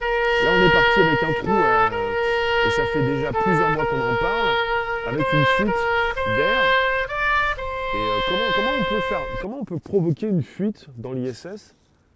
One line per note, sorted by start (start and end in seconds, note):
0.01 1.42 A#4
1.45 1.90 A4
1.90 3.32 A#4
3.33 3.77 A4
3.77 5.18 A#4
5.18 5.65 C5
5.66 6.14 A#4
6.15 7.08 C5
7.08 7.55 D5
7.57 9.45 C5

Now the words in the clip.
Là, on est parti avec un trou, et ça fait déjà plusieurs mois qu'on en parle, avec une fuite d'air. Et comment, comment, on peut provoquer une fuite dans l'ISS